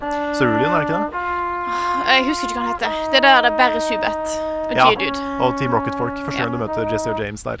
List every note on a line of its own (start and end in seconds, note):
0.01 1.12 D4
1.12 2.81 F4
2.82 4.95 D#4
4.96 6.66 C#4
6.66 7.22 D#4